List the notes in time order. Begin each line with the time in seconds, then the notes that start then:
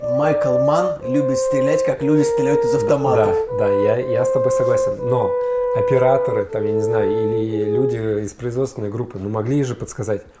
0.00 D5
1.01 C5
1.98 A#4
2.97 A4
3.47 B4
3.99 C5
4.98 B4
6.48 A4
7.48 G#4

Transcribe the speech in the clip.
Майкл Ман любит стрелять, как люди стреляют из автоматов. Да, да, я, я с тобой согласен. Но операторы, там, я не знаю, или люди из производственной группы, ну, могли же подсказать.